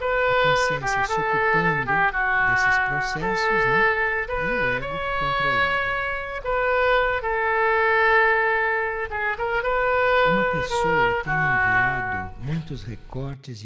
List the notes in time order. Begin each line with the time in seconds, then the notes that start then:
0.00 B4
0.81 G4
1.08 A4
1.86 G4
2.12 F#4
3.20 A4
4.28 B4
4.80 C#5
6.44 B4
7.22 A4
9.10 G#4
9.38 A#4
9.63 B4
10.69 A#4
11.26 F#4